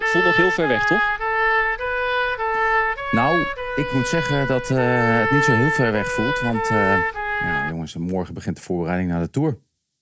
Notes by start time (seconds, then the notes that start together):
0.00 A4
0.61 G#4
1.19 A4
1.78 B4
2.38 A4
2.96 C#5
3.56 B4
4.76 A4
5.93 B4
6.53 A4
7.14 G#4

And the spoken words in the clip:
Voelt nog heel ver weg, toch? Nou, ik moet zeggen dat eh, het niet zo heel ver weg voelt. Want eh, ja, jongens, morgen begint de voorbereiding naar de Tour.